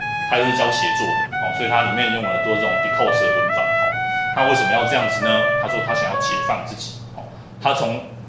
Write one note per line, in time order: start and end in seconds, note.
0.00 0.40 G#5
0.40 1.27 A5
1.31 2.18 F#5
2.22 3.07 E5
3.07 3.49 D5
3.49 3.92 E5
3.92 4.35 F#5
4.36 4.78 G5
4.78 5.00 F#5
5.00 5.21 E5
5.21 5.64 D5
5.67 5.87 E5
5.87 6.09 D5
6.11 6.55 C#5